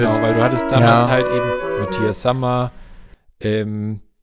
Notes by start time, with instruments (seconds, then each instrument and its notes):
0.00 bassoon D4, clarinet E4, oboe G#4, flute E5
0.53 bassoon C#4, oboe A#4
1.03 bassoon B3, clarinet F#4, oboe B4, flute D5
1.57 bassoon E3, clarinet G4, flute C#5
1.85 bassoon F#3, clarinet F#4, oboe A#4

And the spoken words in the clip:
genau, weil du hattest damals Ja. halt eben Matthias Sammer, ähm,